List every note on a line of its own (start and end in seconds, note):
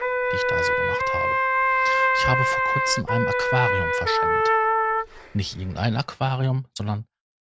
0.00 0.99 B4
0.99 3.02 C5
3.07 4.05 B4
4.05 5.07 A4